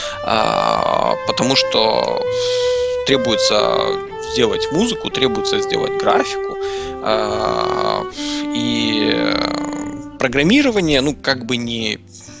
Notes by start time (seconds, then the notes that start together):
0.00 D5
1.04 C5
2.06 B4
3.07 C5
3.57 G4
4.10 A4
5.10 G4
7.10 F#4
8.15 D4